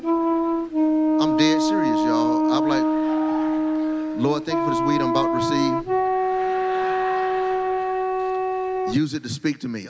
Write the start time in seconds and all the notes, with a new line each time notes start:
0.00 E4
0.66 D#4
4.44 E4
5.83 F#4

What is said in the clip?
I'm dead serious, y'all. I'm like, Lord, thank you for this weed I'm about to receive. Use it to speak to me.